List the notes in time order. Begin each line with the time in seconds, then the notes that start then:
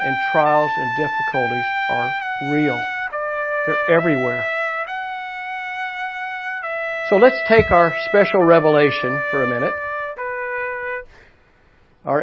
0.00 G5
0.45 A5
1.33 G5
2.21 F#5
3.12 D5
3.97 E5
4.86 F#5
6.62 E5
8.40 D5
10.16 B4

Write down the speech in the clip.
and trials and difficulties are real, they're everywhere. So let's take our special revelation for a minute, our